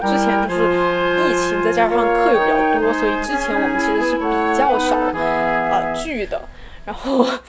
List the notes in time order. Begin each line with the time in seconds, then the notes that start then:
0.00 G3 E4 A#4 G5
0.46 F3 F4 C5 G#5
1.86 A#3 C#5 F5
2.33 D#3 D#4 G5
2.81 G#3 C5 G#5
3.27 C#4 G#4
3.52 D#4
3.73 E4
3.97 B3
4.19 A3 C#5 F#5
4.68 B3 D#4 B4
4.91 A4
5.12 E3 B3 G#4 E5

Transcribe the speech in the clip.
之前就是疫情，再加上课又比较多，所以之前我们其实是比较少，呃，聚的，然后